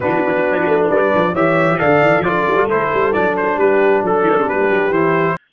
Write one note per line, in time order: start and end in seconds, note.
0.00 0.66 B3
0.00 1.35 D4
0.00 0.87 F#4
0.00 0.87 B4
0.66 0.89 A3
0.87 1.12 G3
0.87 1.32 B4
0.87 1.35 D5
1.14 1.34 F3
1.32 1.78 E3
1.32 1.78 G4
1.32 1.77 C#5
1.32 1.78 E5
1.78 2.01 D3
1.78 2.23 A4
1.78 2.24 D5
1.78 2.23 F5
2.01 2.21 E3
2.21 2.43 F3
2.21 2.69 F4
2.21 3.59 A4
2.21 2.68 D5
2.47 2.66 G3
2.66 2.89 A3
2.66 3.13 E4
2.66 3.13 C5
2.93 3.15 G3
3.13 3.56 F#3
3.13 4.92 D4
3.13 3.35 D5
3.36 3.58 C5
3.56 4.01 G3
3.56 4.03 G4
3.56 4.03 B4
4.03 4.46 F#3
4.03 4.44 A4
4.03 4.48 A4
4.44 4.68 G3
4.44 5.34 G4
4.44 4.92 B4
4.69 4.90 F#3
4.90 5.35 E3
4.90 5.37 E4
4.90 5.37 C5